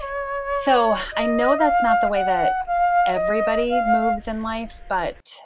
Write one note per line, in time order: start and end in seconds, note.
0.00 1.04 C#5
1.12 1.58 D#5
1.58 2.10 F5
2.12 2.64 F#5
2.66 3.13 F5
3.13 3.65 D#5
3.68 4.20 F5